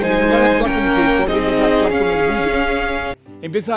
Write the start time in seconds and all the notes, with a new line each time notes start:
0.00 G#3 D#4 C5 G#5
0.63 A#3 C#4 A#4 G5
1.26 C4 D#4 G#4 D#5
1.89 C#4 F5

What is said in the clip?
el piso, en lugar de actuar con misericordia, empieza a actuar con orgullo. Empieza